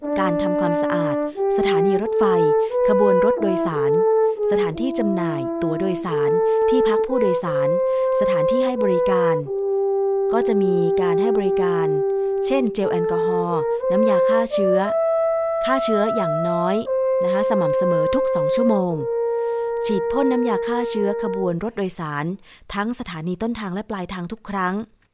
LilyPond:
\new Staff \with { instrumentName = "horn" } { \time 4/4 \tempo 4 = 89 d'2 g'4 a'4 | b'4 e'8 a'4 gis'8 e'4~ | e'4 a'4. b'8 c''4~ | c''4 b'4 g'2~ |
g'2. a'4 | ais'8 c''4 d''8 e''2~ | e''4 c''2. | ais'1 | }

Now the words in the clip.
การทำความสะอาดสถานีรถไฟขบวนรถโดยสารสถานที่จำหน่ายตั๋วโดยสารที่พักผู้โดยสารสถานที่ให้บริการก็จะมีการให้บริการเช่นเจลแอลกอฮอล์น้ำยาฆ่าเชื้อฆ่าเชื้ออย่างน้อย นะคะสม่ำเสมอทุก 2 ชั่วโมง ฉีดพ่นน้ำยาฆ่าเชื้อขบวนรถโดยสารทั้งสถานีต้นทางและปลายทางทุกครั้ง